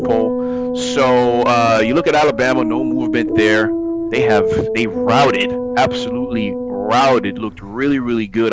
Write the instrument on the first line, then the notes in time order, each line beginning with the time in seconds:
tuba
0.00 B3
1.64 C#4
2.45 D#4
3.30 E4
4.13 A3
4.93 B3